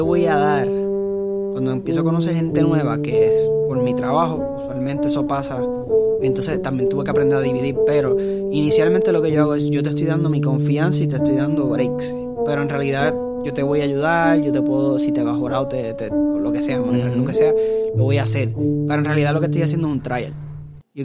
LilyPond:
\new Staff \with { instrumentName = "tuba" } { \time 4/4 \tempo 4 = 97 g2. e4 | d4 a4 b4 cis'4 | d'8 cis'8 b8 a8 g8 fis8 g8 a8 | b8 a8 g4 a4 d4~ |
d2 d'4 b4 | ais4 b4 cis'4 d'4~ | d'4 cis'4 d'4 b4 | a4 a,4 d2 | }